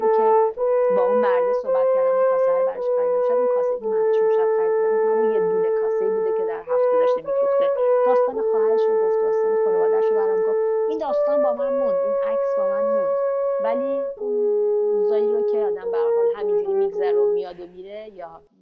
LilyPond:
\new Staff \with { instrumentName = "horn" } { \time 4/4 \tempo 4 = 110 a'4 b'2 c''4~ | c''4 b'2 a'4~ | a'1~ | a'16 b'4 cis''4 b'4 a'8.~ |
a'1~ | a'16 d''4 cis''2~ cis''8.~ | cis''2 gis'2~ | gis'4 ais'4 gis'8 g'8 gis'4 | }